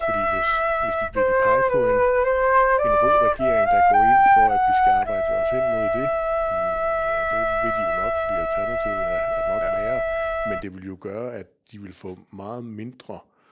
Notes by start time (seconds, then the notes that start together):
0.00 E5
1.15 C5
1.69 B4
2.24 C5
2.78 D5
3.38 E5
3.65 F5
3.92 G5
4.48 F#5
5.05 E5